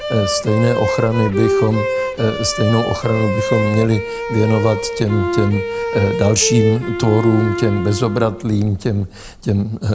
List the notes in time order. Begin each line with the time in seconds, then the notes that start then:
0.00 D5
0.45 C5
1.10 B4
1.32 G4
1.71 C5
2.17 D5
3.01 C5
3.88 A#4
5.08 F4
5.50 A#4
6.40 A4
6.81 F4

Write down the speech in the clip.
stejné ochrany bychom, stejnou ochranu bychom měli věnovat těm, těm dalším tvorům, těm bezobratlým, těm, těm,